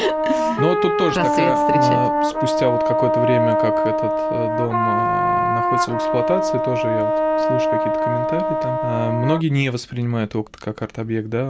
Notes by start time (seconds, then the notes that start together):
0.00 D#4
0.57 G#4
1.18 D4
2.33 D#4
4.70 F4
5.88 D#4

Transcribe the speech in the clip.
Но тут тоже такая, спустя вот какое-то время, как этот э, дом э, находится в эксплуатации, тоже я вот слышу какие-то комментарии там. Э, многие не воспринимают его как арт-объект, да.